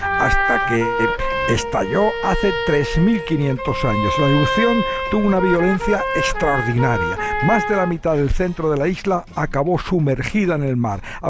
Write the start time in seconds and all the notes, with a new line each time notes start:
0.00 G4
0.78 A#4
1.18 C5
1.56 A#4
3.57 C5
5.37 A#4
5.57 G#4
5.79 A#4
5.97 C5
6.34 G#4
6.77 A#4
7.16 G#4